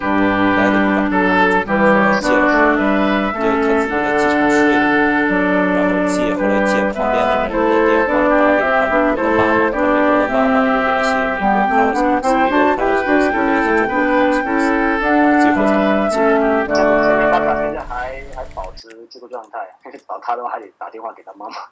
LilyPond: <<
  \new Staff \with { instrumentName = "flute" } { \time 4/4 \tempo 4 = 108 b'2 a'4 b'8 cis''8 | d''4 e''2 fis''4~ | fis''4. d''2 b'8~ | b'8 e''4 c''4 d''4 e''8~ |
e''8 c''4 d''4 e''4.~ | e''8 g''4 fis''8 g''8 a''8 g''4~ | g''2. fis''4 | e''2 d''2 | }
  \new Staff \with { instrumentName = "oboe" } { \time 4/4 g'2 a'4 g'4 | fis'4 b'4 a'2~ | a'2.~ a'8 g'8~ | g'8 b'4 a'4. g'4~ |
g'8 a'4 g'2~ g'8~ | g'2 c''4 b'4 | a'4 b'4 a'2 | b'4 a'8 g'8 fis'2 | }
  \new Staff \with { instrumentName = "clarinet" } { \time 4/4 d'2. g4 | d'2 cis'4 d'4~ | d'1~ | d'8 b4 e'4 d'4 c'8 |
d'8 e'4 d'4 c'4.~ | c'8 b8 c'8 d'8 e'8 fis'8 g'8 fis'8 | e'4 d'4 e'4 d'4~ | d'4 cis'4 a2 | }
  \new Staff \with { instrumentName = "bassoon" } { \time 4/4 g,4 g4 fis4 e4 | b8 a8 g4 a4 d4~ | d4. fis2 g8~ | g8 gis4 a4 b4 c'8 |
b8 a4 b4 c'4.~ | c'8 g8 a8 b8 c'8 d'8 e'8 d'8 | cis'8 a8 b4 cis'4 d'4 | g4 a4 d2 | }
>>